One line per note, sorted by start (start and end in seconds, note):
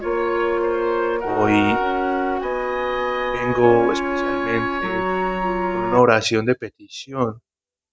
0.00 1.23 A#3
0.00 1.20 F4
0.00 0.60 C#5
0.00 1.20 C#5
0.61 1.19 C5
1.19 1.79 D#4
1.19 3.62 F#4
1.19 2.39 A#4
1.19 2.40 F#5
1.79 2.40 C#4
2.40 3.61 B3
2.40 3.61 D#5
2.40 4.80 G#5
3.61 4.82 C#4
3.61 4.82 F4
3.61 5.99 C#5
4.82 5.99 F#3
4.82 5.42 F#4
4.82 5.99 A#5
5.42 5.99 F4